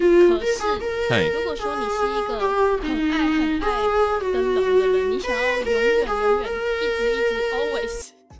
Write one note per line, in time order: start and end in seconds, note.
0.00 0.40 F4
0.40 0.59 A#4
0.59 0.80 G#4
0.80 1.59 A#4
1.59 2.39 G#4
2.39 2.79 G4
2.82 3.61 D#4
3.61 4.20 G#4
4.20 5.21 F#4
5.23 5.64 B4
5.65 6.05 A#4
6.06 6.44 G#4
6.44 8.02 A#4